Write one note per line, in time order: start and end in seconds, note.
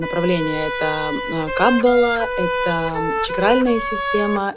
0.01 1.46 B4
1.46 1.83 C5
1.85 2.19 F5
2.19 2.92 B4
2.93 3.28 A4
3.28 3.64 B4
3.65 4.38 C#5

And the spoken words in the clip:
направления— это э, каббала, это чакральная система,